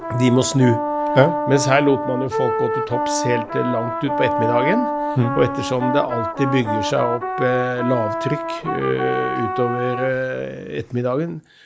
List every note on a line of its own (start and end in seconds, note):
0.00 0.58 E4
0.58 2.30 D4
2.30 2.88 A4
2.89 3.47 D4
3.48 4.05 E4
4.05 5.19 D4
5.19 5.76 C#4
5.78 6.07 D4
6.09 6.35 E4
6.35 6.63 C#4
6.65 6.93 D4
6.94 7.20 E4
7.20 7.77 F#4
7.77 8.64 E4
8.65 8.79 F#4
8.80 8.94 G4
8.98 10.13 F#4